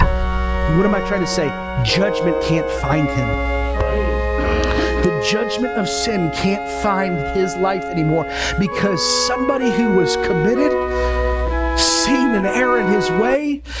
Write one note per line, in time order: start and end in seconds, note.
0.00 1.86 F#3
0.00 1.86 A#4
0.00 1.88 C#5
0.00 2.77 F#5
1.87 2.79 D#3
1.87 9.57 G#4
1.87 2.82 C5
2.77 3.73 C#3
2.77 3.76 C#5
2.77 3.71 F5
3.73 5.61 G#3
3.73 5.62 C5
3.73 5.60 D#5
5.62 8.68 C#3
5.62 10.54 C#5
5.62 8.65 F5
8.65 9.59 B3
8.65 9.59 C#5
9.57 10.53 A#3
9.57 11.45 F#4
9.57 10.53 F#5
10.54 11.48 B3
10.54 13.35 B4
10.54 11.48 D#5
11.48 12.42 E4
11.48 12.43 G#5
12.43 13.35 D#4
12.43 13.35 F#4
12.43 13.35 F#5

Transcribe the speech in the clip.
What am I trying to say? Judgment can't find him. Right. The judgment of sin can't find his life anymore because somebody who was committed, seen an error in his way,